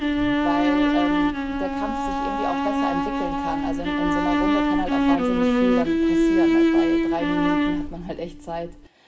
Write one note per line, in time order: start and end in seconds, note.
0.00 1.33 D4
1.33 3.83 C#4
3.85 4.85 D4
4.88 5.18 C#4
5.18 5.84 B3
5.85 7.18 E4
7.19 7.85 D4